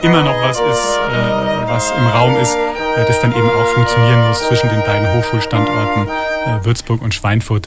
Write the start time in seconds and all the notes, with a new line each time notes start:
0.00 B3 D#4 F#4 D#5
0.26 G#4
0.53 A#3 F4 A#4 D5
0.82 G#3
1.10 G3 D#4 D#5
1.67 G#3 C5 F5
2.20 A#3 D4 A#4
2.74 D#3 D#4 G5
3.30 A#3 F4 F5
3.85 A#2 D5
4.39 D#3 D#4 G5
4.97 D#4
5.50 D4 F4 F5
6.06 D#4 G5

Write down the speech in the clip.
immer noch was ist, äh, was im Raum ist, äh, das dann eben auch funktionieren muss zwischen den beiden Hochschulstandorten äh, Würzburg und Schweinfurt.